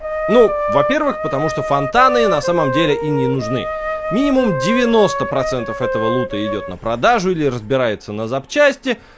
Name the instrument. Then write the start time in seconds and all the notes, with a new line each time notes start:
flute
0.00 D#5
0.47 D5
0.96 D#5
1.93 D5
2.42 C5
2.87 A#4
3.38 D#5
4.36 C5
4.83 C#5
5.31 D#5
5.56 C#5
5.80 C5
6.28 C#5